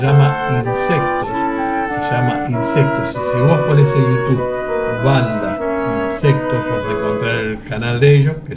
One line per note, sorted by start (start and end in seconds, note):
0.00 0.64 A3
0.00 0.61 A4
0.00 0.64 C5
0.00 0.62 F#5
0.61 1.25 B3
0.61 0.92 G4
0.61 1.25 D5
0.61 1.22 G5
0.93 1.24 F4
1.22 1.88 C#4
1.22 2.49 A4
1.22 1.53 A5
1.30 1.90 E4
1.57 1.87 G5
1.87 2.50 D4
1.87 2.51 D4
1.87 2.49 F#5
2.50 3.12 C#4
2.50 3.13 E4
2.50 3.13 A#4
2.50 3.13 E5
3.13 3.75 B3
3.13 4.97 F#4
3.13 3.75 B4
3.13 3.70 D5
3.70 4.33 A#3
3.70 4.32 C#5
3.70 4.36 C#5
4.33 4.64 B3
4.33 5.60 B4
4.33 4.97 D#5
4.67 4.95 A#3
4.95 5.57 G#3
4.95 5.28 E4
4.95 6.20 E5
5.29 5.56 D#4
5.56 6.19 A#3
5.56 6.18 C#4
5.56 6.21 C#5
6.20 6.82 B3
6.20 6.80 D#4
6.20 7.45 B4
6.20 6.81 D#5
6.80 7.46 E3
6.80 7.42 G#4
6.80 7.43 C#5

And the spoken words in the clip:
llama Insectos se llama Insectos. Y si vos pones en YouTube banda Insectos, vas a encontrar el canal de ellos, que